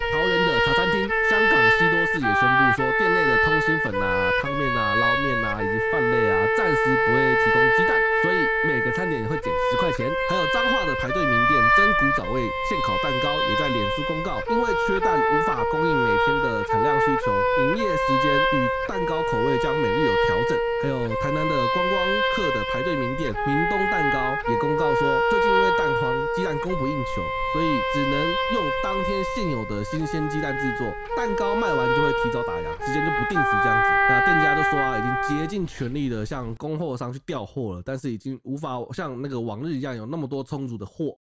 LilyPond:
\new Staff \with { instrumentName = "oboe" } { \time 4/4 \tempo 4 = 54 ais'4 a'4 g'8 a'4 b'8 | cis''4 a'2.~ | a'8 b'8 c''4 d''4 c''4~ | c''4 ais'8 a'8 ais'4 a'8 b'8 |
c''4 ais'2 c''4~ | c''4 gis'4 ais'2 | c''2. gis'4 | ais'4. gis'8 g'2 | }